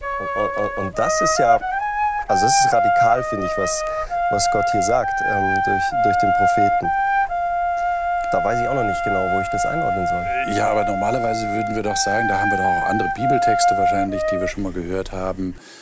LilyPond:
\new Staff \with { instrumentName = "flute" } { \time 4/4 \tempo 4 = 132 cis''2 dis''4 f''8 fis''16 g''16 | gis''4 g''4 f''4 dis''4~ | dis''4 f''2 g''4~ | g''4 f''2 g''4 |
f''1~ | f''1~ | f''2 g''2~ | g''4 f''2 dis''4 | }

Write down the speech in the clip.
Und, und, und das ist ja, also das ist radikal, finde ich, was, was Gott hier sagt ähm, durch, durch den Propheten. Da weiß ich auch noch nicht genau, wo ich das einordnen soll. Ja, aber normalerweise würden wir doch sagen, da haben wir doch auch andere Bibeltexte wahrscheinlich, die wir schon mal gehört haben.